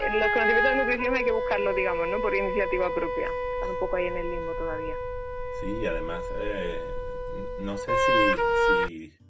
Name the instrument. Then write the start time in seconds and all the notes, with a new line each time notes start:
oboe
0.00 G#4
0.97 B4
7.87 C5
8.37 A#4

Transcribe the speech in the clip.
los conocimientos de nutrición hay que buscarlos, digamos, ¿no? Por iniciativa propia. Están un poco ahí en el limbo todavía. Sí, además, eh, no sé si, si